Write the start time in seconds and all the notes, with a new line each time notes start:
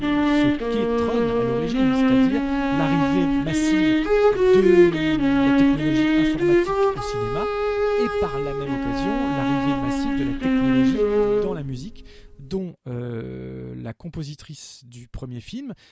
0.00 D4
0.60 A#3
1.74 C4
2.30 C#4
3.47 D#4
4.05 G#4
4.35 F#4
4.63 F4
4.93 D#4
5.18 C#4
5.78 D#4
6.39 F4
6.65 G4
6.96 G#4
8.65 C#4
10.41 C4
10.95 G#3